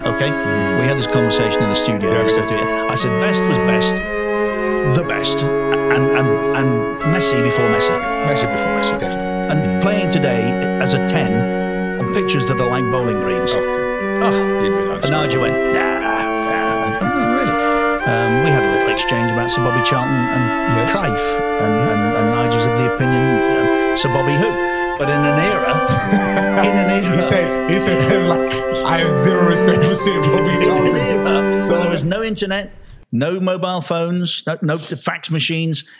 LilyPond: <<
  \new Staff \with { instrumentName = "trumpet" } { \time 4/4 \tempo 4 = 60 cis''4 gis'4 cis''4 dis''4~ | dis''4 cis''2 e''4 | f''4 fis''2. | cis''4 d''2 e''4 |
g''4 f''4 g''4 a''4~ | a''4 f''2 g''4 | a''4 g''4. f''8 e''4~ | e''4 d''4 c''4 b'4 | }
  \new Staff \with { instrumentName = "viola" } { \time 4/4 gis'2 a'8 cis''4. | c''4 gis'2 cis''4~ | cis''8 b'8 ais'2.~ | ais'4 b'2 g'4 |
cis''4 d''4 c''4. d''8 | e''4 d''2 c''4~ | c''4 d''4 b'4 g'4~ | g'4 a'4 g'8 fis'8 g'4 | }
  \new Staff \with { instrumentName = "horn" } { \time 4/4 e'4 dis'4 e'4 a'4 | gis'8 fis'8 e'2 gis'4 | cis'1 | fis'2 g'4 e'4~ |
e'4 f'8 ais'8 g'4 f'4 | e'4 a'4 ais'4 g'4 | f'4 d'8 c'8 d'4 c'4~ | c'4. a8 d'2 | }
  \new Staff \with { instrumentName = "cello" } { \time 4/4 cis'4 b4 a4 fis4 | gis4 cis2 cis'8 b8 | a8 gis8 fis2.~ | fis4 b4 g4 c'4 |
a4 d'4 e'4 f'4 | cis'4 d'2 e'4 | f'4 b4 g4 c'4~ | c'4 fis4 d4 g4 | }
>>